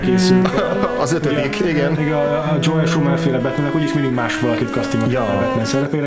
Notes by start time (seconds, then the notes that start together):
0.01 F#3
0.47 B3
1.20 A3
1.46 G#3
1.72 E3
1.95 B3
2.44 E3
3.40 E4
4.15 D#4
4.62 C#4
5.13 C4
5.61 C#4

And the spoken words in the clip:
készült el. Az ötödik, Ugye, igen. Még a, a Joel Schumer féle Batmannek úgyis mindig más valakit castingot Ja. a Batman szerepére,